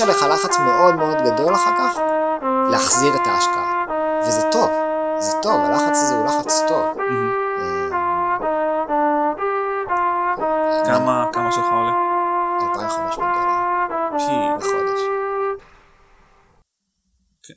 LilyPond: \new Staff \with { instrumentName = "trombone" } { \time 4/4 \tempo 4 = 123 g'4 f'4 dis'4 f'4 | dis'4 c'4 f'2 | dis'2.~ dis'16 d'8.~ | d'4~ d'16 dis'4 g'4.~ g'16~ |
g'16 f'4 dis'4 d'4 g'8.~ | g'16 f'4 dis'2 f'8.~ | f'2~ f'16 e'8. f'4~ | f'8 e'8 d'4 g'2 | }